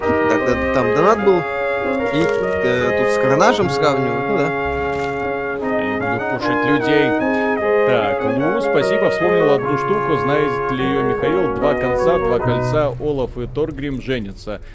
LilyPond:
<<
  \new Staff \with { instrumentName = "trumpet" } { \time 4/4 \tempo 4 = 150 dis''2. f''4~ | f''2 dis''2~ | dis''8 f''16 fis''16 f''2.~ | f''2 dis''4 f''8 fis''8 |
gis''4 fis''4 gis''4 dis''4 | f''8 fis''16 gis''16 fis''8 f''8 dis''2 | cis''1~ | cis''4 dis''4 cis''4 b'4 | }
  \new Staff \with { instrumentName = "horn" } { \time 4/4 ais'4 c''2 cis''4~ | cis''2. c''4~ | c''4 gis'2.~ | gis'1 |
ais'2 gis'4 c''4 | cis''2. c''4 | gis'2. ais'4 | fis'1 | }
  \new Staff \with { instrumentName = "trombone" } { \time 4/4 g'2 gis'2~ | gis'4 ais'2 gis'4~ | gis'8 dis'8 cis'2.~ | cis'2 dis'4 cis'8 dis'8 |
f'4 dis'2 gis'4~ | gis'4 cis'4 ais'4 gis'8 fis'8 | f'2. fis'4 | cis'4. b4 ais8 dis'4 | }
  \new Staff \with { instrumentName = "tuba" } { \time 4/4 dis'4 c'4 gis4 cis'4~ | cis'8 c'8 ais8 gis8 fis4 gis4~ | gis4 cis2.~ | cis4 cis'4 c'4 cis'4 |
d'4 dis'4 c'4 gis4 | cis'8 c'8 ais8 gis8 fis4 gis4 | cis2. fis8 gis8 | ais4 b4 fis4 b,4 | }
>>